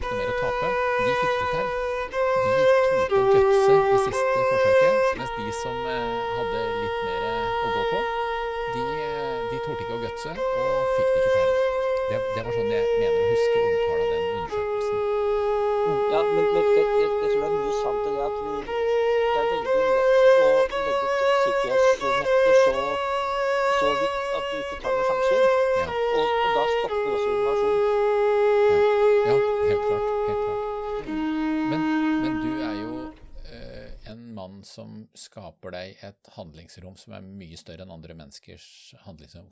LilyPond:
\new Staff \with { instrumentName = "violin" } { \time 4/4 \tempo 4 = 58 b'2 c''4 g'4 | c''4 ais'2.~ | ais'2 c''2 | ais'2 gis'2~ |
gis'2 ais'4 c''4 | cis''4 c''16 cis''16 c''8 cis''2 | c''4 ais'4 gis'2~ | gis'2 dis'2 | }